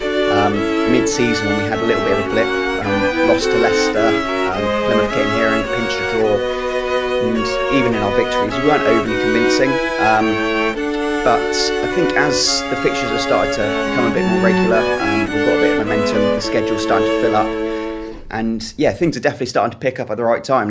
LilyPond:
<<
  \new Staff \with { instrumentName = "violin" } { \time 4/4 \tempo 4 = 106 d''4 e''4 fis''4 e''4 | fis''4 g''4 fis''4 e''4 | dis''4 e''4 fis''4 dis''4~ | dis''4 cis''4 dis''4 e''4 |
fis''4 gis''4 g''4 fis''4~ | fis''2 f''2 | fis''4 a''4 gis''4 fis''4 | e''8 d''8 cis''2. | }
  \new Staff \with { instrumentName = "violin" } { \time 4/4 a'2.~ a'8 g'8 | fis'4 b'4 a'4 gis'8 ais'8 | c''4 cis''2 b'4~ | b'4 cis''4 b'4 cis''4 |
b'2 cis''4 a'4~ | a'4 b'4 cis''2~ | cis''2 d''8 e''8 a'4 | b'4 a'2. | }
  \new Staff \with { instrumentName = "viola" } { \time 4/4 fis'4 e'4 d'4 cis'4~ | cis'4 d'8 e'8 fis'8 dis'8 e'8 fis'8 | gis'2 fis'2~ | fis'2. gis'4 |
fis'4 e'2 d'4 | fis'2 gis'2 | cis'4 fis'4. e'8 d'4 | b4 e'2. | }
  \new Staff \with { instrumentName = "cello" } { \time 4/4 d'4 cis'4 d'4 a4 | ais4 b4 c'4 cis'4 | gis4 cis'4 ais4 b4~ | b4 ais4 b4 cis'4 |
dis'4 e'4 a4 d'4~ | d'2 cis'2 | a8 gis8 fis4 b8 cis'8 d'4 | gis4 a2. | }
>>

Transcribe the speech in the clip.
um, mid-season when we had a little bit of a blip. Um, lost to Leicester, um, Plymouth came here and pinched a draw, and even in our victories, we weren't overly convincing. Um, but I think as the fixtures have started to become a bit more regular, um, we've got a bit of momentum. The schedule's starting to fill up, and yeah, things are definitely starting to pick up at the right time.